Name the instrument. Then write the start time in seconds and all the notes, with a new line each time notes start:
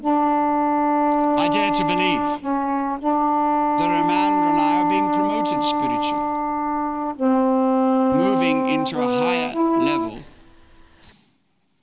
saxophone
0.00 D4
2.38 C#4
2.98 D4
7.16 C4
8.91 B3
9.51 E4